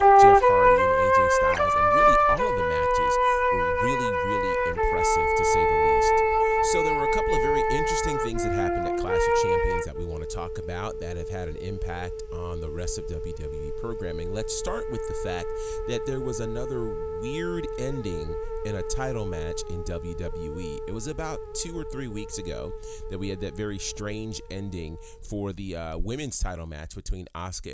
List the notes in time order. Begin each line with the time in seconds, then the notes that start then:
0.00 G4
0.41 B4
0.77 C5
1.58 D5
2.37 B4
4.76 A4
8.30 F4
9.08 A#4
9.85 A4